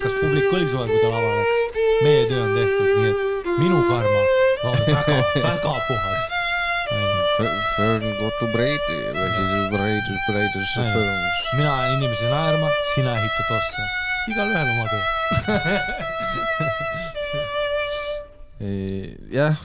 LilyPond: \new Staff \with { instrumentName = "violin" } { \time 4/4 \tempo 4 = 105 g'4. a'8 ais'4 a'4 | g'2 f'4 c''4 | d''2 e''4 f''4 | d''4 e''4 d''2 |
e''4 g''2 f''4 | e''4 d''2 e''4 | fis''4 g''4 e''4 fis''4 | e''2 d''2 | }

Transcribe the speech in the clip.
kas publik oli soe, kui ta lavale läks? meie töö on tehtud, nii et minu karma on väga, väga puhas. Fern got to Brady või siis Braidus, Braidus, Ferns. mina ajan inimesi naerma, sina ehitad osse, igalühel oma töö. jah,